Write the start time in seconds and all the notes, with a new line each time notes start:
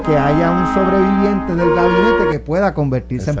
0.00 G#3 C4 D#4 G#4
1.57 A#3 F4 A#4 C#5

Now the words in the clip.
Que haya un sobreviviente del gabinete que pueda convertirse Exacto.